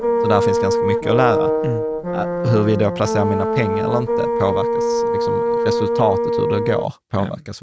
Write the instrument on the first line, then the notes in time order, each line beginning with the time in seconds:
bassoon
0.00 A#3
1.01 D#3
2.02 F3
3.01 A3
4.05 A#3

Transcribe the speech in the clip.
Så där finns ganska mycket att lära. Mm. Äh, Huruvida jag placerar mina pengar eller inte påverkas, liksom resultatet, hur det går, påverkas